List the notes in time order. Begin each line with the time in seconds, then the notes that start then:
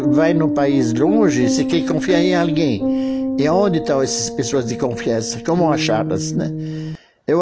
0.00 D4
0.70 D#4
1.04 D4
1.40 C4
2.07 D4
2.79 C4
3.48 A#3
5.55 D#3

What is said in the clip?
vai num país longe você quer confiar em alguém. E onde estão essas pessoas de confiança? Como achá-las né? Eu